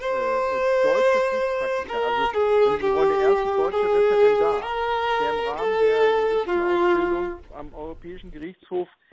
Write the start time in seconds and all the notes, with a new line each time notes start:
0.00 C5
1.88 A#4
2.33 G#4
2.81 G4
3.71 G#4
4.62 A#4
5.57 A4
6.46 F4